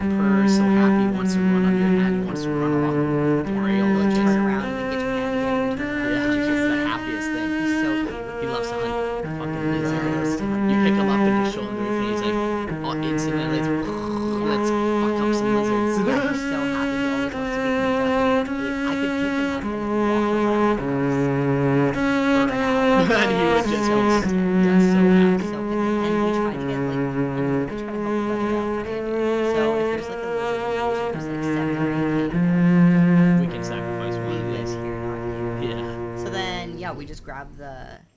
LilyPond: \new Staff \with { instrumentName = "cello" } { \time 4/4 \tempo 4 = 52 g4 fis4 d4 g4 | c'4 d'4 dis'4 ais4 | dis4 g4 gis4 dis4 | gis2 cis'4 c'4 |
cis'4 gis4 cis4 cis'8 c'8 | ais8 gis8 fis4 gis4 cis4 | gis4 a4 ais4 dis4 | f4 ais,2. | }